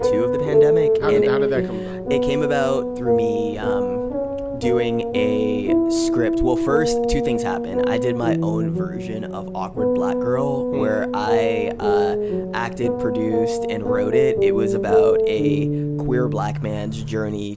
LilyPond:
\new Staff \with { instrumentName = "tuba" } { \time 4/4 \tempo 4 = 117 b4 a4 gis4 fis4 | b2 ais4 b4 | cis'4 ais4 b4 e'4~ | e'4 ais2 b4 |
e4 fis2 b4~ | b2 ais4 gis4 | fis4 b4 ais4 b8 a8 | g4 a4 d2 | }